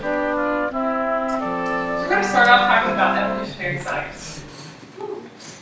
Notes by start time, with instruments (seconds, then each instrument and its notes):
0.00 bassoon B3, clarinet D4, oboe G4, flute D5
0.36 oboe F4
0.68 clarinet C4, bassoon C4, oboe E4, flute E5
1.39 bassoon F3, oboe A4, flute D5
2.11 bassoon G3, clarinet B3, oboe G4
2.47 oboe F4
2.78 bassoon C3, clarinet G3, oboe E4, flute C5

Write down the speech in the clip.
So we're going to start off talking about evolutionary science.